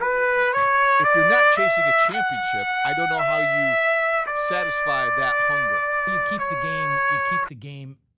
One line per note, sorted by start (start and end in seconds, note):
0.00 0.53 B4
0.53 1.03 C#5
1.03 1.56 D5
1.56 2.09 E5
2.13 3.19 F#5
3.19 4.26 E5
4.26 6.38 D5
6.38 7.45 C#5